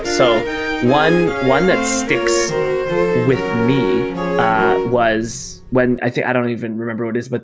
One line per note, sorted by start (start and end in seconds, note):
0.00 0.44 D4
0.00 0.44 F4
0.00 0.82 A#4
0.00 0.45 F5
0.44 0.83 D#4
0.44 1.27 D#4
0.44 0.86 G5
0.83 1.24 C4
0.83 1.45 G#4
0.83 1.26 G#5
1.26 1.66 C#4
1.26 1.68 C#4
1.26 2.08 F5
1.45 1.66 A#4
1.66 2.07 A3
1.66 2.08 C4
1.66 2.04 C5
2.04 2.48 A#3
2.04 2.50 F4
2.04 2.87 A#4
2.04 2.49 C#5
2.48 2.89 D#3
2.48 2.87 F#4
2.48 3.31 C5
2.87 3.30 F3
2.87 3.08 F4
2.87 3.29 A4
3.09 3.30 D#4
3.29 4.12 F#3
3.29 4.98 C#4
3.29 3.70 A#4
3.29 4.14 A#4
3.71 4.12 F#4
4.12 4.53 F3
4.12 4.56 G#4
4.12 4.54 C#5
4.54 4.97 F#3
4.54 4.97 F#4
4.54 4.95 A#4